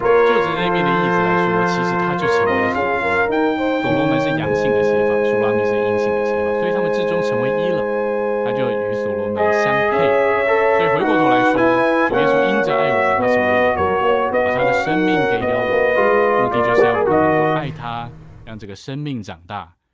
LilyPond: <<
  \new Staff \with { instrumentName = "trumpet" } { \time 4/4 \tempo 4 = 109 cis''4 c''2. | cis''8 dis''8 f''4 g''2 | gis''1~ | gis''1~ |
gis''4 dis''4 e''2 | fis''4 gis''4 fis''4 e''4 | dis''4 cis''4 dis''8 f''8 fis''4 | dis''2 d''4 dis''4 | }
  \new Staff \with { instrumentName = "horn" } { \time 4/4 ais'4 a'2. | ais'4 gis'8 ais'4 c''8 cis''4 | c''1~ | c''1~ |
c''2 cis''2 | b'2 cis''2 | b'4 ais'8 cis''8 b'4 ais'4 | b'2 ais'2 | }
  \new Staff \with { instrumentName = "trombone" } { \time 4/4 f'1~ | f'2 dis'2~ | dis'1~ | dis'1~ |
dis'4 gis'2 a'4 | fis'4 e'4 cis'4 fis'4~ | fis'1~ | fis'4 f'4. fis'16 gis'16 fis'4 | }
  \new Staff \with { instrumentName = "tuba" } { \time 4/4 ais4 f2. | ais8 c'8 cis'4 dis'4 dis4 | gis1~ | gis1~ |
gis2 cis'2 | dis'4 e'4 ais2 | b4 fis8 ais8 b8 cis'8 dis'8 cis'8 | b8 ais8 gis4 ais4 dis4 | }
>>